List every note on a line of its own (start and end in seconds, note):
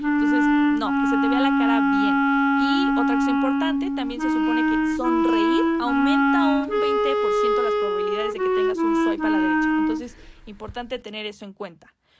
0.00 0.81 D4
0.81 4.15 C#4
4.16 4.99 D#4
5.00 5.83 E4
5.83 6.66 C#4
6.67 8.34 G#4
8.35 8.73 F#4
8.73 9.15 E4
9.16 9.99 D#4